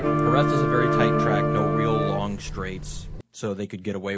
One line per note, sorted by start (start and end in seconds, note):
0.00 2.18 D3
0.00 2.19 A3
0.00 2.21 F4
0.00 2.20 D5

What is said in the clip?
Jerez is a very tight track, no real long straights, so they could get away